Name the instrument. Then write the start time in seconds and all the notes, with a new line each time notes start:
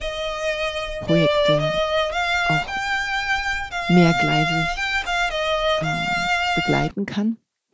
violin
0.00 D#5
1.07 D5
1.59 D#5
2.11 F5
2.67 G5
3.70 F5
4.76 G5
5.05 F5
5.30 D#5
5.83 F5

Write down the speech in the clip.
Projekte auch mehrgleisig äh, begleiten kann,